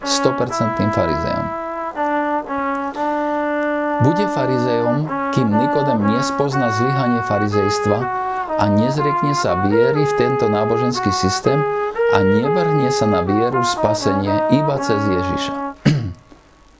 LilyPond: \new Staff \with { instrumentName = "trombone" } { \time 4/4 \tempo 4 = 122 cis'4 e'2. | d'4 cis'4 d'2~ | d'2~ d'16 cis'4 d'8.~ | d'16 cis'4 fis'2 gis'8.~ |
gis'16 fis'4 dis'4 f'4 fis'8 ais'16~ | ais'16 gis'2 fis'4 gis'8.~ | gis'16 ais'4 gis'4.~ gis'16 fis'8 f'8 | dis'8 cis'8 dis'4 cis'2 | }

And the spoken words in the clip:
100% farizejom. Bude farizejom, kým Nikodem nespozna zlyhanie farizejstva a nezrekne sa viery v tento náboženský systém a nevrhne sa na vieru spasenie iba cez Ježiša.